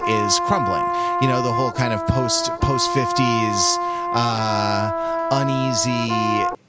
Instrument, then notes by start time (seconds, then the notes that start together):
trombone
0.00 F4
1.74 E4
2.60 F4
4.35 E4
6.08 F4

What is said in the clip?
is crumbling. You know, the whole kind of post post fifties uh, uneasy,